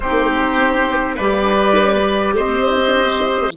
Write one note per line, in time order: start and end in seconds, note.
0.00 1.19 C4
0.00 1.20 D#4
0.00 1.15 G4
0.00 1.14 C5
1.15 2.36 G3
1.15 3.50 G4
1.15 2.33 B4
1.15 2.35 D5
2.36 3.50 C4
2.36 3.50 C5
2.36 3.50 D#5